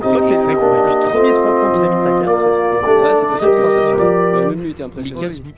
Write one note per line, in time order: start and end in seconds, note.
0.00 0.59 C4
0.00 0.57 D#4
0.00 1.14 G4
0.00 2.26 D#5
0.59 1.12 A#3
0.59 1.14 D4
1.12 1.69 A3
1.12 2.26 C4
1.12 2.83 F4
1.72 2.25 F3
2.25 2.81 A#3
2.25 2.82 A#3
2.25 3.39 D5
2.84 3.40 A3
2.84 3.42 D4
2.84 3.09 G4
3.09 3.37 A4
3.39 3.96 G3
3.39 4.55 G4
3.39 4.56 A#4
3.39 3.95 D#5
3.97 4.54 F3
3.97 4.54 D5